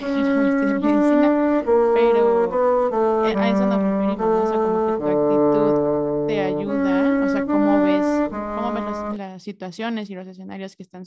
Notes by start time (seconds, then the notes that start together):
0.00 C#4
0.80 D4
1.65 A#3
2.49 B3
2.90 A3
3.32 G3
4.17 A3
4.98 D3
6.65 C#4
7.46 D4
8.31 G#3